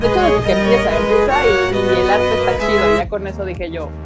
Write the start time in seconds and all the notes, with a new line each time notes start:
0.01 G#3 G#4 B4 D#5
0.19 C#5
0.42 G3 A#4 D#5
0.63 C#5
0.83 G#3 B4
1.09 G#4
1.28 A#3 F#4 C#5 F#5
1.71 B3 B4 D#5
2.37 A#3
2.58 G#3 G#4 E5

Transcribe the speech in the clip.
De hecho, desde que empieza, empieza y, y el arte está chido. Ya con eso dije yo,